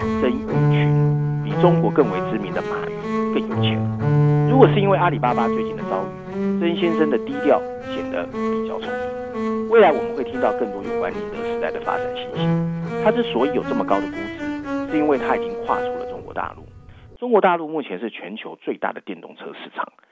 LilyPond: \new Staff \with { instrumentName = "double bass" } { \time 4/4 \tempo 4 = 119 a4 d2 e4 | fis4 gis4 a4 a,4 | d2~ d8 a4 fis8~ | fis8 g4 a4 b4 c'8~ |
c'8 a4 b4 a4 ais8~ | ais8 b4 ais8 gis8 ais4 b8~ | b8 e4 ais4 b8 cis'8 d'8 | e'8 d'8 cis'8 b8 ais4 b4 | }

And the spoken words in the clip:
曾毓群。比中国更为知名的马云更有钱。如果是因为阿里巴巴最近的遭遇，曾先生的低调显得比较聪明。未来我们会听到更多有关宁德时代的发展信息。他之所以有这么高的估值，是因为他已经跨出了中国大陆。中国大陆目前是全球最大的电动车市场，